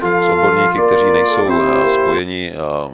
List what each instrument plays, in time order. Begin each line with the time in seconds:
0.00 tuba F3, trombone F4, horn A4, trumpet F5
0.75 tuba A#3, horn A#4, trumpet D5
1.28 horn A4
1.45 tuba C4, trombone E4, horn G4, trumpet C5
1.82 tuba A#3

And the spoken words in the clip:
s odborníky, kteří nejsou spojeni